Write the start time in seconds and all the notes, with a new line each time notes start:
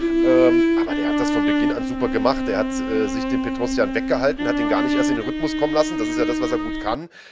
0.00 E4
0.88 D4
1.75 C4
4.38 D4
5.19 D#4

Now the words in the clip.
Ähm, aber der hat das von Beginn an super gemacht. Der hat äh, sich den Petrosian weggehalten, hat ihn gar nicht erst in den Rhythmus kommen lassen. Das ist ja das, was er gut kann,